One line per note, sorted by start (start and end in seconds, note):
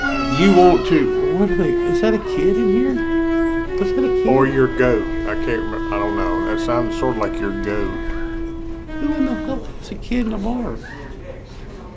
0.00 0.74 C#4
0.74 1.47 F#4
1.47 2.21 F4
2.23 2.94 F#4
2.94 3.68 E4
3.68 4.42 F#4
4.43 8.86 E4
8.86 9.60 D#4